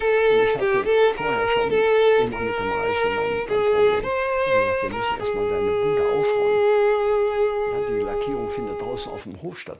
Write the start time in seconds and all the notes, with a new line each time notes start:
0.00 A4
0.59 G4
0.85 A4
1.16 A#4
1.70 A4
2.31 A#4
3.48 G#4
4.03 C5
4.91 A#4
5.19 G#4